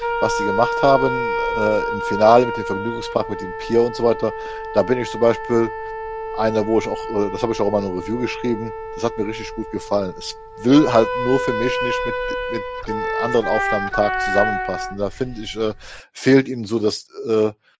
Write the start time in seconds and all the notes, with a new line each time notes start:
0.00 A#4
3.17 A4
10.69 B4
12.87 A4
13.41 G4
13.91 F#4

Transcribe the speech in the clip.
was die gemacht haben äh, im Finale mit dem Vergnügungspark, mit dem Pier und so weiter, da bin ich zum Beispiel einer, wo ich auch, äh, das habe ich auch mal in einer Review geschrieben, das hat mir richtig gut gefallen. Es will halt nur für mich nicht mit, mit den anderen Aufnahmetag zusammenpassen. Da finde ich, äh, fehlt ihnen so das, äh,